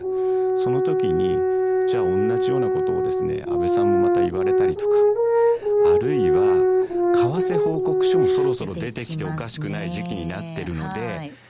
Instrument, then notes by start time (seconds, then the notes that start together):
horn
0.00 F#4
3.45 F4
4.32 F#4
4.75 G#4
5.15 A#4
5.61 G#4
6.01 F#4
6.89 F4
7.33 F#4
7.50 G#4
7.73 F#4